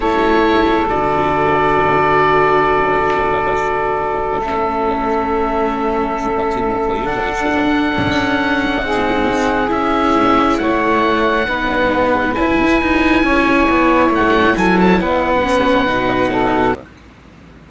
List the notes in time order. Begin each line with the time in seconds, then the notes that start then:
0.00 A3 E4 A4 C#5
0.89 D3 F#4 D5
4.40 A3 C#4 E5
7.04 D4 F#5
7.94 C#4
8.81 C4 D#4 G#4
9.67 C#4 E4 E5
10.57 A3 C#5 F#5
11.47 B3 D#4 B4
12.34 E4 G#5
12.81 D#4
13.23 C#4 C#5
13.69 B3
14.10 A3 F#5
14.56 F#3 A4 G#5
14.79 A5
15.00 B3 B4 F#5
15.42 C#4
15.86 B2 D#4
16.31 A4